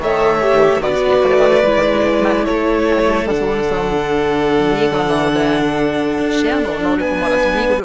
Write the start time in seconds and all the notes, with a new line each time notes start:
0.00 A3 A4 C#5 E5
0.40 G4
0.79 B3 F#4 B4 D5
1.23 A3
1.64 G#3 E4
2.45 A3 A4 C#5
3.28 D3 D4 F#5
6.18 D4
6.99 B3 B4 G#5